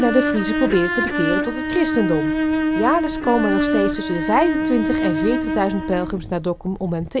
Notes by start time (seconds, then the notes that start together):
0.00 D4
0.34 D#4
0.73 F4
1.10 D4
1.43 D#4
3.23 D4
3.94 D#4